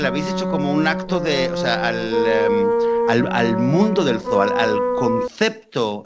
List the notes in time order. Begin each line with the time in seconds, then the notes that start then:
0.00 F#3
1.08 F3
2.10 A#3
3.16 F#3
4.23 B3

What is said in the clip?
la habéis hecho como un acto de, o sea, al, em, al, mundo del zoo, al, concepto